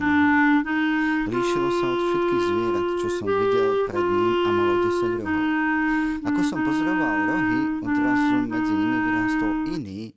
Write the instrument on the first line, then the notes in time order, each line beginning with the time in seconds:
clarinet
0.00 D4
0.63 D#4
1.30 F4
3.24 G4
3.92 F4
5.21 D#4
6.20 D4
6.52 D#4
7.82 D4
8.47 D#4